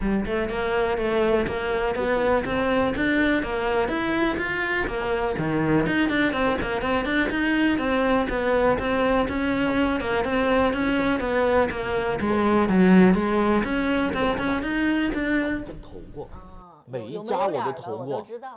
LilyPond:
\new Staff \with { instrumentName = "cello" } { \time 4/4 \tempo 4 = 123 g8 a8 ais4 a4 ais4 | b4 c'4 d'4 ais4 | e'4 f'4 ais4 dis4 | dis'8 d'8 c'8 ais8 c'8 d'8 dis'4 |
c'4 b4 c'4 cis'4~ | cis'8 ais8 c'4 cis'4 b4 | ais4 gis4 fis4 gis4 | cis'4 c'8 cis'8 dis'4 d'4 | }